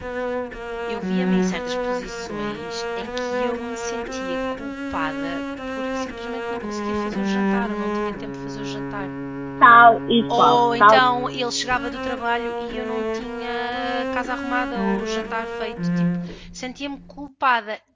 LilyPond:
\new Staff \with { instrumentName = "cello" } { \time 4/4 \tempo 4 = 118 b4 ais4 fis4 b4 | ais8 gis8 ais4 b4 ais4 | c'4 cis'2 c'4 | ais4 gis4 g4 gis4 |
cis1~ | cis2. cis'8 c'8 | ais4 a4 ais4 c'4 | cis'4 g8 a8 ais4 f4 | }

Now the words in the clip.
eu via-me em certas posições em que eu me sentia culpada porque simplesmente não conseguia fazer o jantar ou não tinha tempo de fazer o jantar. Tal e qual. Ou então ele chegava do trabalho e eu não tinha casa arrumada ou jantar feito. Tipo, sentia-me culpada.